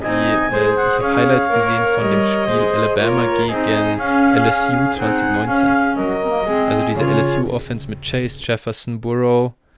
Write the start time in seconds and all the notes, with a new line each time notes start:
0.00 C4 D#4 D#5 G#5
0.50 G#3 G#4 C5
0.76 F#5
0.99 C#4 C#5 F5
1.49 A#3 A#4
2.00 G3 D#5
2.48 G#3 G#4 C5
2.96 A#3 F4 A#4 C#5
3.47 C4 D#4 G#4 D#5
3.97 C#4 F5
4.96 C4 D#4 F#5
5.44 C#4 F5
5.95 F#3 A#4 D#5
6.23 A#3 C4
6.45 G#3 C4 G#4
6.95 C#3 F4 C#5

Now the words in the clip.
die, äh, ich habe Highlights gesehen von dem Spiel Alabama gegen LSU 2019. Also diese LSU-Offense mit Chase, Jefferson, Burrow,